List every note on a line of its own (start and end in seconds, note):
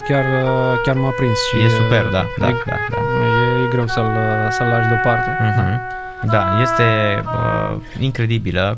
0.00 0.44 G#4
0.44 0.93 A#4
0.95 2.39 B4
2.39 2.63 A#4
2.66 2.90 G#4
2.90 3.87 A#4
3.87 6.26 F#4
6.26 7.23 E4
7.24 7.73 D#4